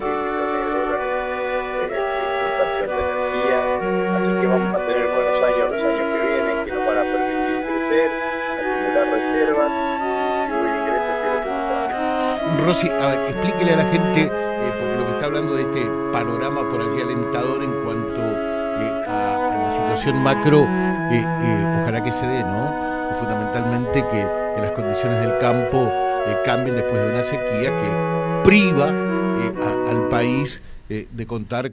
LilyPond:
<<
  \new Staff \with { instrumentName = "flute" } { \time 4/4 \tempo 4 = 63 d''2 e''4 d''4 | cis''4 d''4 e''4 fis''4 | gis''2 a''4 gis''4 | fis''4 e''4 dis''2 |
cis''2. e''4 | fis''4 gis''2 fis''4~ | fis''4 dis''4 e''4 fis''8 e''8 | dis''4 cis''2 b'4 | }
  \new Staff \with { instrumentName = "clarinet" } { \time 4/4 a'4 b'4 cis''4 b'4 | ais'4 b'4 ais'4 b'4~ | b'2 cis''8 dis''8 e''4~ | e''8 dis''4 cis''4. c''4 |
gis'1 | b'1~ | b'2 cis''8 b'8 cis''4 | b'2 ais'4 fis'4 | }
  \new Staff \with { instrumentName = "saxophone" } { \time 4/4 fis'2 g'4 fis'4~ | fis'2 e'4 fis'4 | e'4 fis'4 e'8 fis'8 gis'4 | cis'8 dis'8 e'8 gis'8 a'4 gis'8 fis'8 |
e'1 | dis'4 e'2 dis'4~ | dis'4 gis'4 fis'2~ | fis'4 gis'4 fis'8 e'8 dis'4 | }
  \new Staff \with { instrumentName = "cello" } { \time 4/4 d'4 b4 ais4 b4 | fis4 b4 cis'4 dis'4 | e'4 dis'4 cis'4. b8 | ais8 c'8 cis'4 fis4 gis4 |
cis2. cis'4 | b8 a8 gis8 fis8 e4 b4~ | b2 ais2 | b4 e4 fis4 b,4 | }
>>